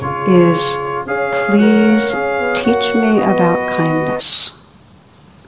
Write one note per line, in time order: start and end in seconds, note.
0.00 1.05 C#3
0.00 1.07 F4
0.00 1.08 G#4
0.00 1.05 C#5
1.05 1.57 C#4
1.05 1.59 G#4
1.05 3.16 C#5
1.05 1.58 F5
1.57 1.83 F#3
1.57 2.12 A#4
1.57 2.09 F#5
1.87 2.13 A#3
2.09 2.39 C#4
2.09 2.64 G#4
2.09 2.62 F5
2.39 2.65 B3
2.63 3.17 A#3
2.63 4.21 F#4
2.63 3.15 F#5
3.16 4.21 B3
3.16 4.21 B4
3.16 4.21 D#5